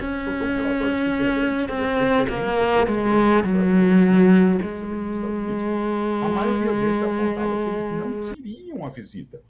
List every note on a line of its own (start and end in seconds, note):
0.00 1.69 C#4
1.69 2.27 C4
2.29 2.86 A#3
2.86 3.44 G#3
3.44 4.59 F#3
4.61 8.34 G#3